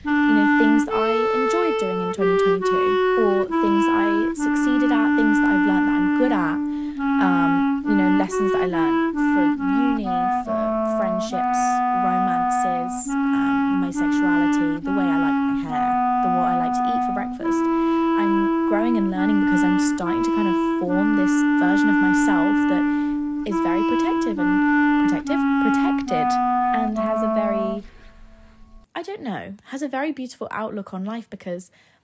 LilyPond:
\new Staff \with { instrumentName = "clarinet" } { \time 4/4 \tempo 4 = 69 d'4 a'4. g'8 fis'4 | e'4 d'2. | cis'4 d'8 fis'8 e'8 d'8 cis'8 b8 | a4 b2 cis'4 |
d'4 cis'4 b2 | e'2 d'4 e'4 | d'2. e'4 | d'4 cis'4 b4 a4 | }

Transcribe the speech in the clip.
you know things that I enjoyed doing in 2022 or things I succeeded at, things that I've learned that I'm good at. Um, you know, lessons that I learned for uni, for friendships, romances, um, my sexuality, the way I like my hair, the what I like to eat for breakfast. I'm growing and learning because I'm starting to kind of form this version of myself that is very protective and protective, protected, and has a very, I don't know, has a very beautiful outlook on life because